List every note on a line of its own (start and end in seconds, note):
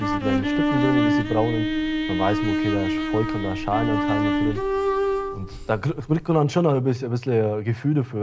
0.00 0.21 D4
0.21 0.41 C4
0.43 1.24 D4
1.24 3.71 D#4
3.72 4.54 D4
4.55 5.37 G4